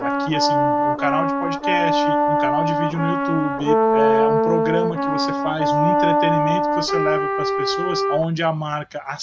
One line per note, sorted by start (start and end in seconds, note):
0.00 0.31 C#4
0.31 0.97 D4
0.97 1.61 C#4
1.61 2.93 D4
2.96 3.62 C#4
3.62 4.93 A3
4.93 5.57 C#4
5.57 6.87 D4
6.87 8.19 G4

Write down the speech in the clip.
Aqui, assim, um, um canal de podcast, um canal de vídeo no YouTube, é, um programa que você faz, um entretenimento que você leva para as pessoas, onde a marca